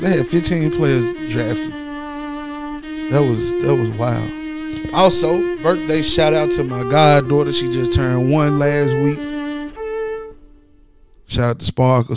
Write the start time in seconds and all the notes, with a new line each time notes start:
0.00 F4
0.29 D#4
0.61 F4
1.14 D#4
1.70 D4
2.82 D#4
3.35 F4
3.93 D#4
5.04 F4
5.57 D#4
6.11 F4
6.69 G4
7.24 F4
8.36 G4
8.61 A4
9.15 D4
9.76 A4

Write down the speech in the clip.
They had 15 players drafted. That was that was wild. Also, birthday shout out to my goddaughter. She just turned one last week. Shout out to Sparkle.